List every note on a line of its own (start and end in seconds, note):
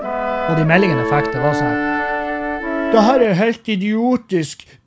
0.00 0.66 G#3
0.00 0.65 B3
0.00 0.67 B4
0.00 0.65 E5
0.65 1.33 A3
0.65 1.31 E4
0.65 3.25 A4
0.65 1.30 C#5
1.31 1.96 D3
1.31 2.59 D4
1.31 2.62 F#5
1.96 2.61 D4
2.59 3.25 C#4
2.59 3.24 E4
2.59 3.25 E5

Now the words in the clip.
og de meldingene jeg fikk, det var sånn her Det her er helt idiotisk.